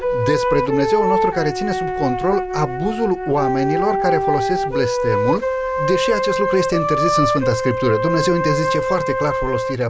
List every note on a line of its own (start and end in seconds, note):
0.00 0.67 B4
0.68 1.31 A4
1.31 3.33 F#4
3.36 4.70 G4
4.70 5.38 B4
5.41 6.71 C5
6.71 7.39 D5
7.40 9.75 C5